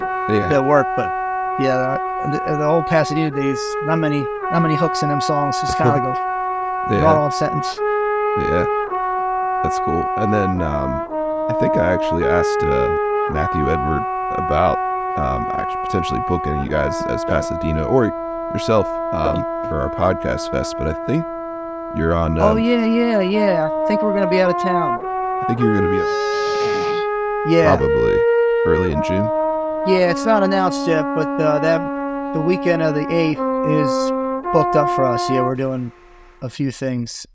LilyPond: \new Staff \with { instrumentName = "trombone" } { \time 4/4 \tempo 4 = 54 fis'2. gis'4 | fis'2. gis'4 | fis'4. e'8 dis'4 gis'4 | fis'2. e'4~ |
e'1~ | e'4 dis'4 f'8 fis'8 gis'4~ | gis'4 ais'4 dis'4 cis'4~ | cis'2 c'4 f'4 | }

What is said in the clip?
Yeah, that work, but yeah, the, the old Pasadena days, not many not many hooks in them songs. Just kind of like a yeah. on sentence. Yeah, that's cool. And then um, I think I actually asked uh, Matthew Edward about um, actually potentially booking you guys as Pasadena or yourself um, for our podcast fest. But I think you're on. Um, oh yeah, yeah, yeah. I think we're gonna be out of town. I think you're going to be up Yeah, probably early in June. Yeah, it's not announced yet, but uh, that the weekend of the eighth is booked up for us. Yeah, we're doing a few things.